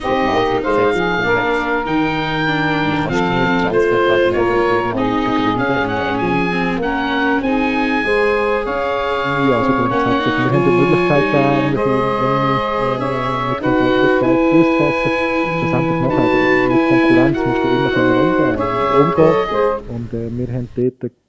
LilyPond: <<
  \new Staff \with { instrumentName = "oboe" } { \time 4/4 \tempo 4 = 97 dis''4 f''2 g''4~ | g''4 f''4 c''4 cis''4 | dis''4 f''8 fis''8 gis''4 fis''4 | gis''2 f''2 |
fis''4 gis''2 dis''4~ | dis''4 e''4 fis''4 gis''4~ | gis''2 a''4 gis''4 | fis''2 e''4 dis''4 | }
  \new Staff \with { instrumentName = "saxophone" } { \time 4/4 g'4 c''8 gis'8 ais'2~ | ais'4 a'4 c''4 ais'4 | gis'2. ais'4 | gis'4 c''4 cis''2~ |
cis''2. c''4~ | c''4 cis''4 b'2~ | b'1 | ais'4 c''4 cis''4. c''8 | }
  \new Staff \with { instrumentName = "viola" } { \time 4/4 dis'2 d'4 dis'4 | d'4 c'4 f'2 | dis'4 cis'4. c'8 cis'4 | dis'4 gis'2. |
cis'8 dis'8 f'4 dis'4 gis'4~ | gis'2 fis'4 e'4~ | e'2 fis'4 e'4 | fis'2 gis'4 a'8 gis'8 | }
  \new Staff \with { instrumentName = "tuba" } { \time 4/4 c'8 ais8 gis8 f8 ais4 dis4~ | dis4 f4 a4 ais4 | c'4 cis'4 f4 ais4 | c'4 gis4 cis'4. c'8 |
ais4 f4 g4 gis4~ | gis4 cis'4 dis'4 e'4~ | e'4 e4 dis'4 e'4~ | e'4 dis'4 cis'4 fis8 gis8 | }
>>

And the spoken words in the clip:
vor die Nase gesetzt bekommen hat. Wie kannst du die Transfer Carbonell und Wehrmann begründen in einem Emini? Ja, also grundsätzlich. Wir haben die Möglichkeit gegeben, eigentlich im Emini äh, mit einem Profivertrag Fuß zu fassen schlussendlich nachher äh, mit Konkurrenz musst du immer können umgehen und umgehen und äh, wir haben dort